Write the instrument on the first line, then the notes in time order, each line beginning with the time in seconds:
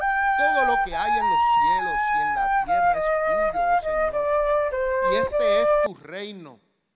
flute
0.00 G5
0.91 G#5
1.20 A#5
1.78 G#5
2.36 G5
2.67 F5
2.93 D#5
3.52 F5
3.82 D#5
4.12 D5
4.71 C5
5.31 D5